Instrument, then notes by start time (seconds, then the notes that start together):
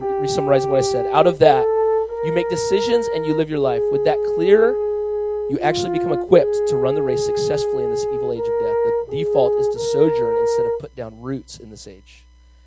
horn
0.00 G4
1.40 A4
2.08 A#4
3.52 G#4
5.58 F4
6.28 G#4
8.35 A#4
9.08 G#4
9.75 A#4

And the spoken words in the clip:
re summarizing what I said. Out of that, you make decisions and you live your life. With that clear, you actually become equipped to run the race successfully in this evil age of death. The default is to sojourn instead of put down roots in this age.